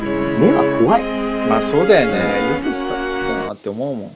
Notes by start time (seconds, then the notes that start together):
0.00 C#3 G#3 E4 C#5
0.86 G#3 C4 G#4 D#5
1.74 C#4 F5
2.16 B3
2.62 A#3 F#4 F#5